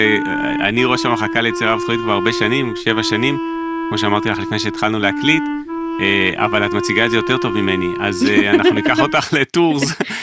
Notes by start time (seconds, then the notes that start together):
0.00 D4
0.74 E4
1.45 F4
2.84 E4
4.96 D4
5.64 E4
6.35 F4
8.48 D#4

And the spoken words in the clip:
אה, אני ראש המחלקה ליצירה רב-תחומית כבר הרבה שנים, שבע שנים, כמו שאמרתי לך לפני שהתחלנו להקליט. אבל את מציגה את זה יותר טוב ממני אז אנחנו ניקח אותך לטורס.